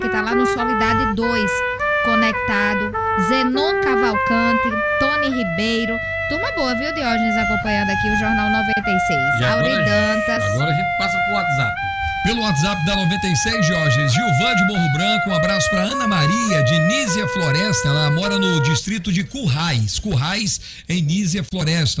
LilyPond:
\new Staff \with { instrumentName = "trumpet" } { \time 4/4 \tempo 4 = 102 fis'8 g'8 a'4 b'4 d''4 | b'4 a'4 g'4 c''4 | d''4 e''2. | f''4 gis''4 g''4 f''4 |
dis''2 f''2 | g''4 gis''2 dis''4 | f''4 fis''8 f''8 dis''4 cis''4 | dis''4 b'2 ais'4 | }